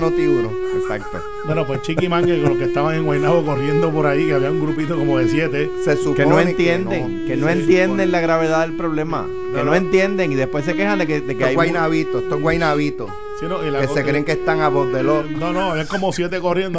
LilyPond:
\new Staff \with { instrumentName = "viola" } { \time 4/4 \tempo 4 = 122 f'4 fis'4 gis'2 | f'2 fis'4 gis'4 | fis'4. e'16 dis'16 e'4 fis'4~ | fis'2 e'2~ |
e'2~ e'8 fis'4.~ | fis'4. dis'4 fis'4.~ | fis'2~ fis'8 gis'4.~ | gis'4 fis'4. e'8 dis'4 | }